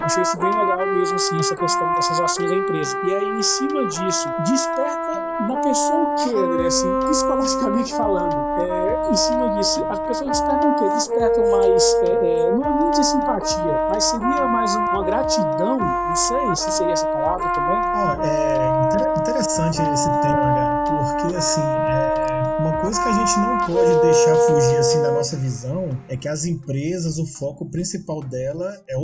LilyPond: \new Staff \with { instrumentName = "trombone" } { \time 4/4 \tempo 4 = 76 e'8 f'8 g'4 f'4 g'4~ | g'4 e'2 d'4 | c'2 d'4 dis'4~ | dis'4 d'4 ais2 |
d'4 dis'4 f'4 dis'4 | f'4 dis'4 f'4 dis'4~ | dis'4 d'2 dis'4~ | dis'4 f'4 ais2 | }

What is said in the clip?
Achei isso bem legal mesmo, assim, essa questão dessas ações da empresa. E aí, em cima disso, desperta na pessoa o que, André, assim, psicologicamente falando? É, em cima disso, as pessoas despertam o quê? Despertam mais, é, é, não nem de simpatia, mas seria mais uma gratidão gratidão, não sei se seria essa palavra também. Ó, oh, é interessante esse tema, cara, porque assim, é, uma coisa que a gente não pode deixar fugir assim da nossa visão é que as empresas, o foco principal dela é o